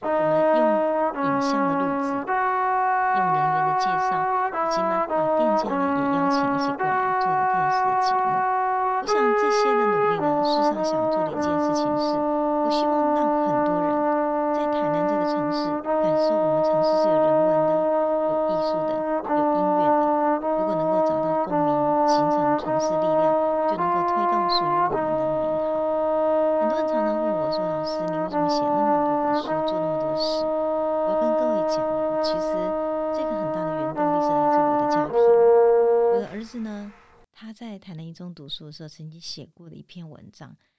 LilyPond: \new Staff \with { instrumentName = "trombone" } { \time 4/4 \tempo 4 = 53 dis'4 cis'4 fis'2 | e'8 dis'8 cis'4 fis'2 | gis'4 d'8 dis'8 d'2~ | d'2 dis'2~ |
dis'4 d'4 dis'4 d'4 | dis'4 f'4 dis'2~ | dis'4 d'4 dis'2~ | dis'2 d'4 ais4 | }